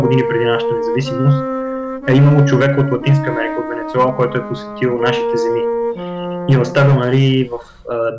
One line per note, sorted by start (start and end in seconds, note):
0.00 0.98 A#3
1.04 2.00 C4
2.00 2.99 C#4
3.00 3.97 D#4
3.97 4.96 G#3
4.97 5.94 A#3
5.94 6.93 F3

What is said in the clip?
години преди нашата независимост, е имало човек от Латинска Америка, от Венецуела, който е посетил нашите земи и оставил нали, в а,